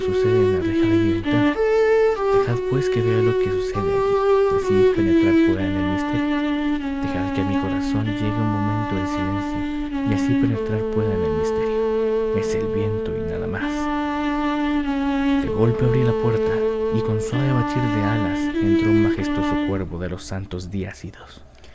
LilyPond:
\new Staff \with { instrumentName = "viola" } { \time 4/4 \tempo 4 = 97 fis'4 e'4 d'8 a'4 g'8 | fis'2 g'4. fis'8 | e'4 d'2 cis'4~ | cis'4 d'2. |
cis'4 a2.~ | a2 d'2 | cis'4 a2. | d'2 e'4 d'4 | }